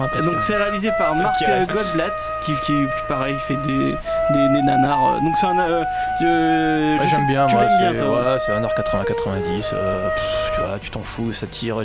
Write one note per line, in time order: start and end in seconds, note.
0.00 0.81 D#5
0.84 1.10 E5
1.10 1.66 F#5
1.66 4.02 D#5
4.04 4.58 E5
4.58 4.85 F#5
4.89 5.12 A5
5.12 5.68 G#5
5.69 6.78 F#5
6.78 7.34 G#5
7.35 7.91 F5
7.94 9.01 D#5
9.01 9.28 A#4
9.31 9.59 G#4
9.60 10.66 D#5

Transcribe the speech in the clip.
Hein, parce Donc que- c'est réalisé par reste. Goldblatt qui, pareil fait des, des, des nanars. euh. Donc c'est un. euh, je- Ouais, j'aime bien, tu moi. C'est toi, ouais, c'est 1h80-90. euh, pff, tu vois, tu t'en fous, ça tire.